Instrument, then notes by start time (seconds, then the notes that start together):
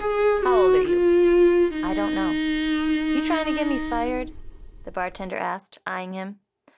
viola
0.00 G#4
0.42 F#4
0.86 F4
1.70 D#4